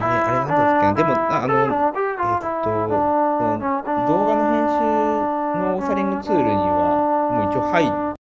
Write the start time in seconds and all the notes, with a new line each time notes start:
0.00 E4
0.48 D4
0.95 E4
1.47 A4
1.69 D4
1.95 G4
2.18 F4
2.42 E4
2.88 D4
3.59 C#4
3.85 D4
5.77 C#4
6.25 D4